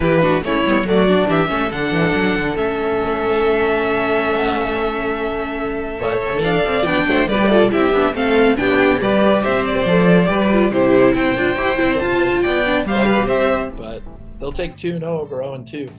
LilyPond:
<<
  \new Staff \with { instrumentName = "violin" } { \time 4/4 \tempo 4 = 140 b'4 cis''4 d''4 e''4 | fis''2 e''2~ | e''1~ | e''2. f''4 |
g''4 d''4 e''4 f''4 | g''4 d''4 e''8 d''4.~ | d''4 c''4 g''2 | a''4 g''4 f''4 e''4 | }
  \new Staff \with { instrumentName = "violin" } { \time 4/4 g'8 fis'8 e'4 fis'4 g'8 a'8~ | a'1~ | a'1~ | a'2 cis''4 d''4~ |
d''8 c''8 b'8 a'8 g'4 a'4 | g'4 b'4 c''2 | b'4 g'4 c''2~ | c''4 d''4 c''8 b'8 c''4 | }
  \new Staff \with { instrumentName = "viola" } { \time 4/4 e'8 d'8 cis'8 b8 a8 d'4 cis'8 | d'2 cis'2~ | cis'1~ | cis'2 a'2 |
d'4 g'8 f'8 e'8 d'8 c'4 | d'4 g'2 a'4 | g'8 f'8 e'4. f'8 g'8 e'8 | f'4. d'8 g'2 | }
  \new Staff \with { instrumentName = "cello" } { \time 4/4 e4 a8 g8 fis4 e8 a8 | d8 e8 fis8 d8 a2~ | a1~ | a2. d'8 c'8 |
b8 a8 g4 c'8 b8 a4 | b4 g4 c'4 f4 | g4 c4 c'8 d'8 e'8 c'8 | f'4 b4 g4 c'4 | }
>>